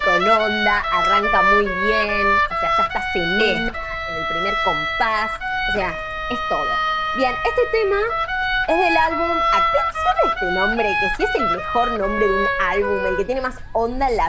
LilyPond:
\new Staff \with { instrumentName = "oboe" } { \time 4/4 \tempo 4 = 145 d''8 e''8 fis''4 e''4 d''4 | cis''4 d''4 e''4 fis''4~ | fis''4 e''2.~ | e''4 fis''4 dis''2~ |
dis''2.~ dis''8 e''8 | fis''4 gis''4 e''2 | dis''8 e''8 fis''4 gis''4 fis''8 e''8 | dis''4 cis''2 b'4 | }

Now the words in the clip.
con onda, arranca muy bien, o sea, ya está cenena en el primer compás, o sea, es todo. Bien, este tema es del álbum, atención a este nombre, que si es el mejor nombre de un álbum, el que tiene más onda en la